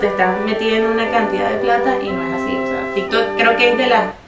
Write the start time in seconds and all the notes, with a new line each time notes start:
0.00 G3 G4 B4 D5
0.51 A3 A4
1.03 B3 D4 G4
1.55 G3 B3
2.05 C4 E5
3.08 G3 D4 D5
3.62 A4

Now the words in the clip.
te estás metiendo una cantidad de plata y no es así. O sea, TikTok creo que es de las